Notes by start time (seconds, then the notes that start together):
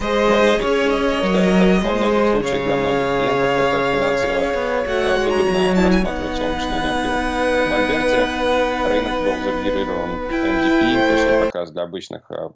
0.00 G#3 G#4 C5 D#5
0.58 C#4 C#5
0.90 D#5
1.19 F#3 A#4
1.82 G#3 G#4 C5
2.40 C#3 C#5 F5
4.26 C#4
4.54 B3
4.86 A3 F#4 F#5
5.15 G#3
5.29 A#5
5.48 F#3
5.74 E4 A5
5.91 G#5
6.05 B3 D#4 F#5
6.36 B4
10.29 E4 G5
10.89 A3 C5